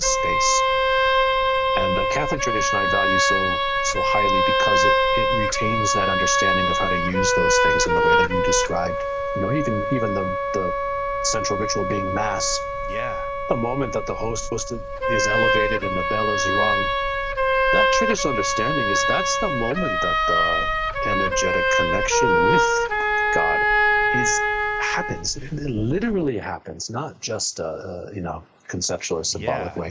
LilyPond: \new Staff \with { instrumentName = "oboe" } { \time 4/4 \tempo 4 = 76 c''2. cis''4~ | cis''4 c''2 cis''4~ | cis''4 b'4 ais'8 b'8 cis''4~ | cis''1~ |
cis''2. c''4 | cis''2 c''4 cis''4~ | cis''4 dis''4. cis''8 c''4 | ais'4 gis'2. | }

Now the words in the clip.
space. And the Catholic tradition I value so so highly because it, it retains that understanding of how to use those things in the way that you described. You know, even even the the central ritual being mass. Yeah. The moment that the host is elevated and the bell is rung, that traditional understanding is that's the moment that the energetic connection with God is happens. It literally happens, not just a, a you know conceptual or symbolic yeah, way.